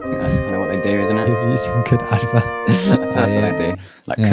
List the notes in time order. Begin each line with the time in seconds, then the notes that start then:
0.00 C4 G4 C5 D#5
0.47 A#3
0.94 A3 F4
1.87 A#3 A#4 D5
2.83 C4 D#4 D#5
3.31 A4